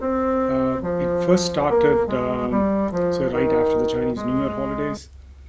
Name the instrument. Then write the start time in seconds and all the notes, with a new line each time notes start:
bassoon
0.00 C4
0.82 F3
1.69 A#3
2.06 G#3
2.50 G3
2.91 F3
3.31 D#3
4.15 G#3